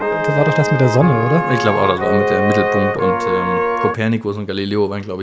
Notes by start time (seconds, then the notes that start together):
0.00 G#3 D#4 G#4 C5
1.00 C#3 F4 C#5
1.97 G#3 F#4 C5 D#5
2.95 A#3 F4 A#4 C#5